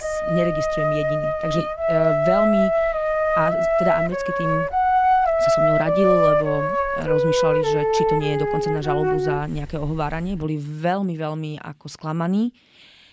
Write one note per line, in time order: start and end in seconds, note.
0.00 1.76 D#5
1.76 2.93 E5
2.93 3.49 D#5
3.49 4.08 E5
4.10 4.69 C#5
4.70 5.25 F#5
5.25 5.84 E5
5.84 6.43 D5
6.44 7.02 C#5
7.05 7.63 B4
7.63 8.20 A4
8.20 8.78 G#4
8.81 9.40 F#4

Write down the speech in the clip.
neregistrujem jediný. Takže e, veľmi, a teda americký tým sa so mnou radil, lebo rozmýšľali, že či to nie je dokonca na žalobu za nejaké ohováranie. Boli veľmi, veľmi ako sklamaní, e,